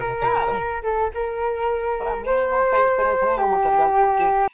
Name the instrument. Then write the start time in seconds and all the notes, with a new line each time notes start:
flute
0.00 A#4
0.82 A4
1.14 A#4
2.25 C5
3.37 G4